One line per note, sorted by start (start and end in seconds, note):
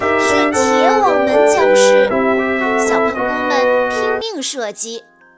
0.00 0.25 D#4
0.00 0.52 G4
0.00 0.54 A#4
0.00 0.51 E5
0.29 0.54 D4
0.51 1.04 C4
0.51 1.02 A4
0.51 1.07 C5
0.51 1.04 F#5
1.02 1.30 B3
1.02 1.28 G4
1.02 1.60 D5
1.02 2.09 G5
1.32 1.55 A3
1.32 1.58 D4
1.55 2.08 G3
1.55 2.08 B4
1.55 2.10 B4
2.08 3.15 C4
2.08 2.36 E4
2.08 2.61 G4
2.08 3.14 E5
2.38 2.60 G4
2.60 2.86 F#4
2.60 3.15 A4
2.88 3.14 E4
3.14 4.21 B3
3.14 4.21 F#4
3.14 3.93 B4
3.14 4.19 D#5
3.93 4.19 A4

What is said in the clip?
是铁网门僵尸！小喷菇们拼命射击，